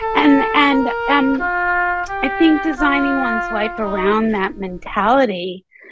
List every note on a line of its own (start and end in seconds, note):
0.00 0.69 A4
0.69 1.38 A#4
1.38 2.07 F4
2.07 2.77 G4
2.77 3.81 F4
3.81 4.16 D#4